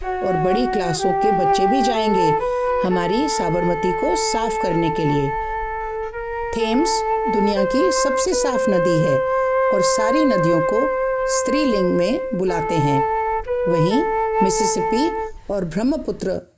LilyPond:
\new Staff \with { instrumentName = "flute" } { \time 4/4 \tempo 4 = 125 fis'2 g'2 | a'4 b'4 a'2~ | a'1~ | a'8. ais'4 a'2 c''16~ |
c''4~ c''16 b'8 c''2~ c''16~ | c''1~ | c''2 a'2 | b'4 a'2. | }